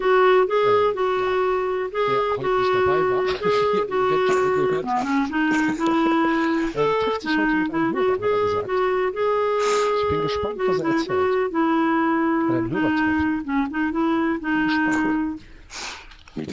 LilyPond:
\new Staff \with { instrumentName = "clarinet" } { \time 4/4 \tempo 4 = 125 fis'4 gis'4 fis'2 | gis'4 fis'2 gis'4 | fis'2 b8 cis'8 dis'4 | e'2 a'4 dis'4 |
e'8 fis'8 gis'4 fis'4 gis'4~ | gis'2 fis'8 e'8 fis'4 | e'2~ e'8 dis'4. | cis'8 dis'8 e'4 dis'2 | }